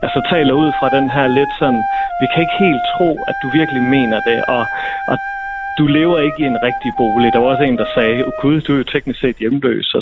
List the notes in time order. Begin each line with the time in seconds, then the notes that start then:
0.00 F5
0.53 G5
1.04 G#5
1.60 G5
2.08 F5
3.15 G5
5.85 D#5
6.39 F5
6.66 G5
6.80 G#5
6.94 G5
7.43 F5
7.73 D#5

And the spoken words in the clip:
altså taler ud fra den her lidt sådan, vi kan ikke helt tro, at du virkelig mener det, og, og du lever ikke i en rigtig bolig. Der var også en, der sagde, oh, gud, du er jo teknisk set hjemløs og